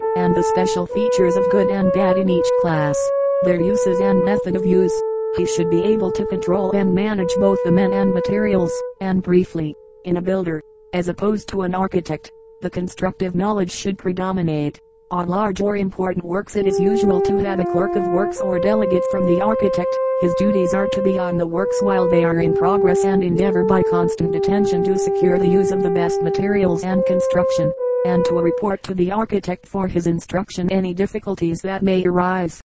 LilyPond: \new Staff \with { instrumentName = "horn" } { \time 4/4 \tempo 4 = 67 a'4 b'4 cis''8 b'8 cis''4 | b'4 a'2. | b'2 a'2~ | a'1~ |
a'2~ a'8 g'4 f'8~ | f'8 c''2.~ c''8 | b'4 g'4 a'4 g'4~ | g'2 c''4 b'4 | }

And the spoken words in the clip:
and the special features of good and bad in each class, their uses and method of use. He should be able to control and manage both the men and materials, and briefly, in a builder, as opposed to an architect, the constructive knowledge should predominate. On large or important works it is usual to have a clerk of works or delegate from the architect. His duties are to be on the works while they are in progress and endeavor by constant attention to secure the use of the best materials and construction. and to report to the architect for his instruction any difficulties that may arise.